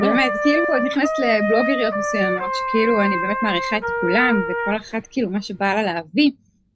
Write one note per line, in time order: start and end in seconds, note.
0.00 0.95 D5
1.02 1.91 D#5
1.91 2.39 D5
2.39 3.82 C5
3.82 4.77 A#4